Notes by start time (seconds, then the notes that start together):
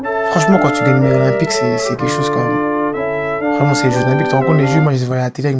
0.00 C#4 A4 E5 A5
0.51 D4 F5
0.74 D5
1.00 G3 A#4 E5
1.45 A3 A4 C#5
1.84 G4
1.97 D3 F4 A4 D5
2.45 D4
2.93 C#4 E4 E5
3.39 D4 F5
3.88 B3 G4
3.94 G5
4.38 C4 E5
4.60 D4 F5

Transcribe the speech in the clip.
Franchement, quand tu gagnes une médaille olympique, c'est quelque chose quand même. Vraiment, c'est les Jeux olympiques. Tu te rends compte, les Jeux, moi, je les ai voyais à la télé avec